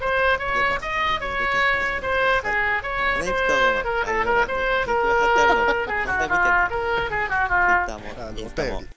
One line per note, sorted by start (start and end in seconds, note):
0.00 0.39 C5
0.39 0.79 C#5
0.81 1.20 D#5
1.20 2.01 C#5
2.02 2.42 C5
2.43 2.83 G#4
2.83 3.23 C#5
3.25 3.84 C5
3.84 4.04 A#4
4.06 4.25 A4
4.25 4.45 A#4
4.47 4.86 C5
4.86 5.88 A#4
5.88 6.06 G#4
6.06 6.27 F#4
6.28 6.69 F4
6.70 7.10 A#4
7.10 7.29 G#4
7.29 7.48 F#4
7.48 7.89 F4